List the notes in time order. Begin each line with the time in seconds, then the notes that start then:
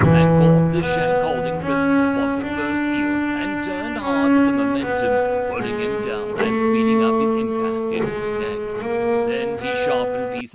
0.02 E3
0.81 B3
1.61 C#4
2.42 D4
4.01 C#4
4.82 B3
5.59 G#3
6.41 A3
8.02 G#3
8.81 A#3
9.60 B3